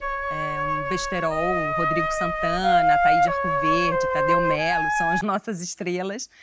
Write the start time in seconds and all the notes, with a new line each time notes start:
0.00 C#5
1.29 D#5
2.62 F5
3.27 C#5
3.91 C5
4.57 G#5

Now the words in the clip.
É um besterol, Rodrigo Santana, Taíde Arcoverde, Tadeu Melo, são as nossas estrelas.